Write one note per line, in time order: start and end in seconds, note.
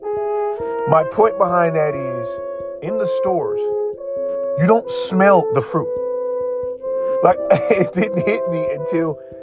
0.02 0.57 G#4
0.57 0.98 A#4
0.98 1.12 C5
1.13 2.83 C#5
2.84 3.37 C5
3.37 3.94 G#4
3.96 4.81 C#5
4.83 5.08 B4
5.08 5.65 A4
5.67 6.80 B4
6.80 7.34 C5
7.34 7.90 D5
7.97 8.76 C5
8.76 9.05 B4